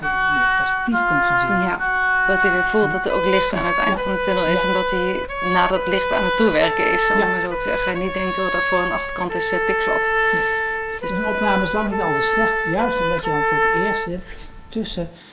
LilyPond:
\new Staff \with { instrumentName = "oboe" } { \time 4/4 \tempo 4 = 136 fis'2 f'2 | fis'2. b'4 | cis''4 b'2. | cis''4 b'2 a'4~ |
a'4 b'4 cis''2~ | cis''4 a'2.~ | a'4 b'2 a'4~ | a'4 b'4 a'2 | }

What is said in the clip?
dat je meer perspectief kunt gaan zien. ja. Dat hij weer voelt dat er ook licht aan het eind Ja. van de tunnel is. Ja. En dat hij na dat licht aan het toewerken is, om Ja. maar zo te zeggen. En niet denkt, oh, dat voor een achterkant is uh, pikswat. Nee. Dus, Dus een opname is lang niet altijd slecht, juist omdat je dan voor het eerst zit tussen